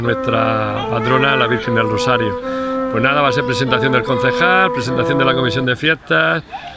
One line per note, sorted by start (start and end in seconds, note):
0.03 0.81 C4
0.81 1.62 A3
1.62 2.41 B3
2.41 3.22 C4
3.24 3.64 B3
3.66 4.04 A3
4.04 4.84 B3
4.84 5.65 E3